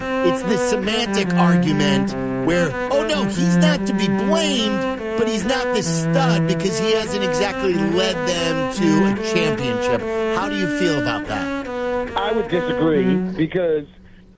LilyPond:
\new Staff \with { instrumentName = "cello" } { \time 4/4 \tempo 4 = 144 c'4 b4 a8 g8 f4 | g4 c4 c'8 b8 a8 g8 | f4 g2 c'4 | a4 b4 e2 |
a4 b4 c'8 g8 a8 b8 | c'4 g4 a4 b4 | a4 d'2 cis'4 | b4 ais4 b4 fis4 | }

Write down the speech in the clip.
it's the semantic argument where, "Oh no, he's not to be blamed." But he's not this stud because he hasn't exactly led them to a championship. How do you feel about that? I would disagree because